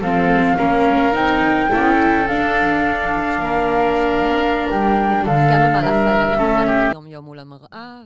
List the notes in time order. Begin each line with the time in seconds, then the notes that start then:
0.00 F3 C4 A4 F5
0.57 A#3 C#4 A#4
1.12 C4 D#4 G5
1.69 C#4 E4 A4
2.27 D4 F5
3.39 A#3 A#4
4.69 G3 G5
5.24 D3 A4 F5
5.81 G3 A#4 E5
6.37 A3 C#4 A4
6.66 G4